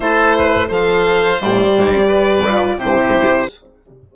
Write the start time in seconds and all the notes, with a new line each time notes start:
0.00 A3 E4 A4 C5
0.39 B4
0.67 F3 A4 C5 F5
1.40 G3 G4 D5
2.07 B4
2.48 F4
2.77 C3 E4 G4 C5